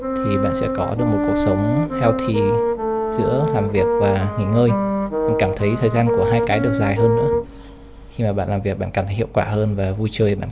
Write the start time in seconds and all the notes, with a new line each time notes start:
0.00 C4
0.97 D4
1.88 C4
2.32 A#3
2.76 A3
3.75 A#3
4.17 G#3
4.67 G3
5.09 D#3
5.57 G#3
6.04 A#3
6.48 C#4
6.95 A#3